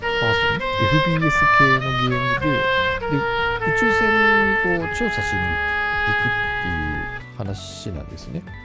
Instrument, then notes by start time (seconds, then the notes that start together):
oboe
0.02 A#4
0.59 C5
1.21 D5
1.79 D#5
2.10 C#5
2.40 C5
3.01 A#4
3.60 A4
4.80 G#4